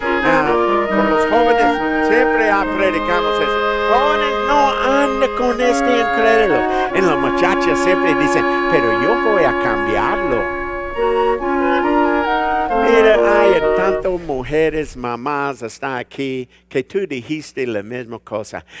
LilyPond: <<
  \new Staff \with { instrumentName = "flute" } { \time 4/4 \tempo 4 = 137 ais'8 c''8 d''4 dis''4 f''4 | g''2 dis''2~ | dis''1~ | dis''8. f''2 fis''4 gis''16~ |
gis''1~ | gis''1~ | gis''4 ais''4 gis''4 ais''8 gis''8 | fis''4 f''8 dis''8 d''4 dis''4 | }
  \new Staff \with { instrumentName = "oboe" } { \time 4/4 gis'4 ais'2.~ | ais'2 c''2~ | c''1~ | c''8. cis''2~ cis''8 c''8 cis''16~ |
cis''1~ | cis''1~ | cis''2~ cis''8 b'8 ais'4~ | ais'4 c''4 ais'2 | }
  \new Staff \with { instrumentName = "clarinet" } { \time 4/4 f'8 dis'8 f'4 dis'4. d'8 | dis'2. gis'4~ | gis'1~ | gis'2~ gis'8. fis'4 f'16~ |
f'1~ | f'1~ | f'4 fis'4 f'2 | dis'4 c'4 f'4 fis'4 | }
  \new Staff \with { instrumentName = "bassoon" } { \time 4/4 cis'8 c'8 ais8 gis8 g8 dis8 ais4 | dis2 gis2~ | gis1~ | gis8. cis'4 cis4 dis'4 cis'16~ |
cis'1~ | cis'1~ | cis'4 ais4 cis'4 d'4 | dis'4 a4 ais4 dis4 | }
>>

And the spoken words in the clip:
Ah, por los jóvenes siempre predicamos eso. Jóvenes, no anda con este incrédulo. En los muchachos siempre dicen, pero yo voy a cambiarlo. Mira, hay tantas mujeres, mamás están aquí que tú dijiste la misma cosa.